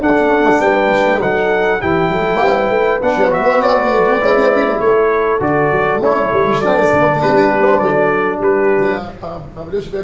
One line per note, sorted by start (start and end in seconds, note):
0.00 0.59 D4
0.00 1.19 D4
0.00 0.60 A4
0.00 0.60 F#5
0.59 1.19 G3
0.59 1.21 B4
0.59 1.20 G5
1.19 1.82 F#3
1.19 1.79 D#4
1.19 1.81 A4
1.19 1.81 F#5
1.80 2.09 E3
1.80 3.00 E4
1.80 2.11 G4
1.80 3.01 G5
2.09 2.39 F#3
2.09 2.41 A4
2.39 2.69 G3
2.39 4.80 B4
2.69 2.99 A3
3.01 3.90 B3
3.01 3.30 D4
3.01 3.31 F#5
3.30 4.20 F#4
3.30 3.61 E5
3.61 4.79 D5
3.90 4.20 A3
4.21 4.78 G#3
4.21 5.39 E4
4.78 5.38 A3
4.78 7.21 A4
4.78 5.39 C#5
5.39 5.70 D3
5.39 5.99 F#4
5.39 6.01 D5
5.71 5.99 F#3
5.99 6.29 A3
5.99 6.63 E4
5.99 6.60 C#5
6.32 6.59 G3
6.59 6.89 F#3
6.59 9.03 D4
6.59 7.20 D5
6.92 7.22 D3
7.21 7.79 G3
7.21 7.79 G4
7.21 7.78 B4
7.78 8.39 F#3
7.78 8.38 A4
7.78 8.38 D5
8.38 9.00 G3
8.38 8.98 G4
8.38 9.03 B4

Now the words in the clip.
אפילו למסכת משניות, ובלבד שיעברו עליה וידעו אותה ויבינו אותה. ללמוד משנייס כמו תהילים לא עובד. זה הרב אלישיב היה